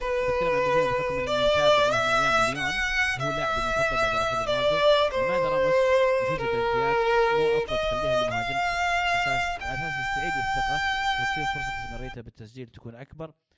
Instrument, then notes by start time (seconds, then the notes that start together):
violin
0.00 B4
1.26 D5
1.90 E5
2.54 F#5
3.19 E5
4.46 D5
5.11 C5
6.37 A#4
7.68 D#5
8.30 F5
9.60 G5